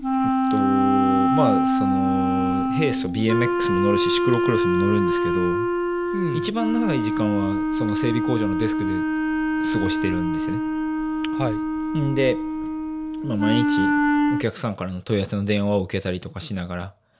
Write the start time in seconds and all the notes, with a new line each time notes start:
0.00 C4
3.26 F4
6.53 D#4
13.37 D4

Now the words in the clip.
えっと、まあ、その、ヘイスト BMX も乗るし、シクロクロスも乗るんですけど、うん一番長い時間は、その整備工場のデスクで過ごしてるんですよね。はい。んで、まあ、毎日、お客さんからの問い合わせの電話を受けたりとかしながら、うん。